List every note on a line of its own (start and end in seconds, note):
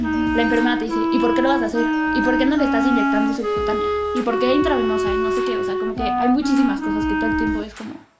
0.00 0.85 D#4
0.87 1.71 E4
1.71 2.53 D#4
2.53 3.38 C#4
3.40 4.24 G#4
4.28 5.94 F#4
5.94 6.36 B3
6.38 6.78 C#4
6.78 7.62 D#4